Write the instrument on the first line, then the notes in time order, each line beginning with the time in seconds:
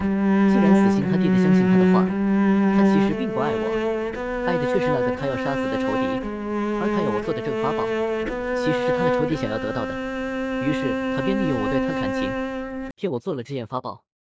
cello
0.00 G3
1.03 F#3
2.08 G3
3.10 A3
4.15 B3
5.18 C4
6.22 G#3
7.23 A3
8.28 B3
9.32 C4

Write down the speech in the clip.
既然死心塌地的相信他的话，他其实并不爱我，爱的却是那个他要杀死的仇敌，而他要我做的这个法宝。”其实是他的仇敌想要得到的，于是他便利用我对他的感情，骗我做了这件法宝。